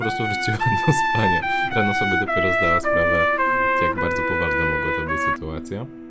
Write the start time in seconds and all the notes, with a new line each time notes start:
0.00 F#5
0.59 A5
1.42 G5
1.70 F#5
2.26 E5
2.83 D5
3.38 C5
3.96 B4
5.07 C#5